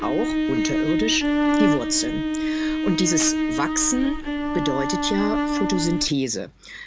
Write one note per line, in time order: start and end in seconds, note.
0.00 1.20 D#4
1.20 1.79 D4
1.79 4.21 D#4
4.25 6.06 D4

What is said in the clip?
auch unterirdisch die Wurzeln. Und dieses Wachsen bedeutet ja Photosynthese.